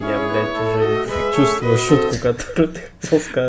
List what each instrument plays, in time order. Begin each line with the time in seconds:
0.00 bassoon C#4, horn E4, viola G#4, oboe C#5
0.27 bassoon B3
0.53 bassoon A3, viola A4
0.80 horn F#4, oboe D#5
1.06 bassoon G#3, horn G#4, viola B4, oboe E5
1.32 bassoon A3, viola C#5
1.60 bassoon B3, horn F#4, viola B4, oboe D#5
1.86 bassoon C4, viola A4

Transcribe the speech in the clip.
Я, блядь, уже чувствую шутку, которую ты хотел сказать.